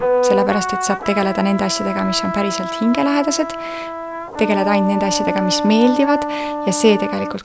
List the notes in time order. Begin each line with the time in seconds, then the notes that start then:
0.00 B3
0.50 F#4
1.01 E4
4.34 D4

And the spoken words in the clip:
sellepärast et saab tegeleda nende asjadega, mis on päriselt hingelähedased, tegeleda ainult nende asjadega, mis meeldivad ja see tegelikult